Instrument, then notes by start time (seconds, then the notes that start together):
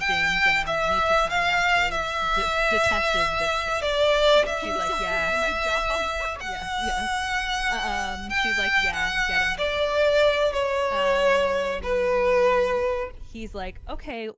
violin
0.00 G5
0.66 E5
1.29 F5
1.91 E5
3.82 D5
4.46 E5
6.40 F#5
8.29 G5
8.93 F#5
9.57 D5
10.53 C#5
11.83 B4